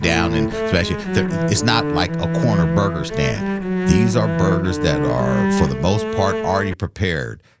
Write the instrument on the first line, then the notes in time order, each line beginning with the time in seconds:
cello
0.00 A2
0.51 A3
0.80 G#3
1.05 F#3
1.29 E3
1.57 D3
2.07 E3
3.09 A3
3.36 G3
3.61 F#3
4.12 E3
4.66 D3
5.16 G3
5.68 A3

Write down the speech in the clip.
down and smashing it. It's not like a corner burger stand. These are burgers that are, for the most part, already prepared.